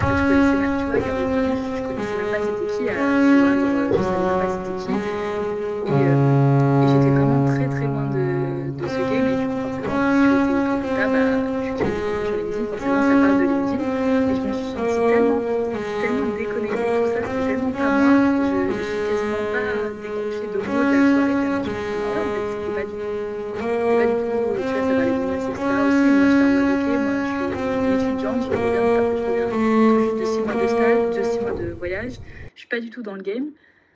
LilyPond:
\new Staff \with { instrumentName = "double bass" } { \time 4/4 \tempo 4 = 61 cis'4 c'4 gis4 cis'4 | fis4 gis4 cis2~ | cis4 c'4 cis'4 c'4 | gis4 cis'4 c'4 ais4 |
gis4 ais8 c'8 cis'4 gis4~ | gis4 cis'4 gis2 | ais4 c'4 cis'2 | c'4 ais4 a4 ais4 | }